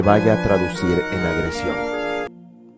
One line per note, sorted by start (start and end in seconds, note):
0.00 0.76 F3
0.00 0.76 D4
0.00 0.74 B4
0.00 0.75 G#5
0.74 1.14 F#3
0.74 1.52 D#4
0.74 1.88 A#4
0.74 1.50 F#5
1.16 1.51 G#3
1.51 2.27 A#3
1.51 2.27 D4
1.51 2.27 F5
1.92 2.27 G#4